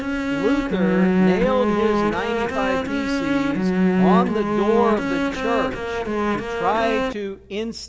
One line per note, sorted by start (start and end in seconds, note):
0.00 0.70 C#4
0.70 1.41 F#3
1.43 2.13 G#3
2.13 2.49 A#3
2.49 2.85 C4
2.85 3.55 C#4
3.55 4.26 F#3
4.27 4.97 G#3
4.97 5.33 C#4
5.35 5.70 C4
5.74 6.06 A#3
6.06 6.39 G#3
6.39 6.74 A#3
6.78 7.13 C4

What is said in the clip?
Luther nailed his 95 Theses on the door of the church to try to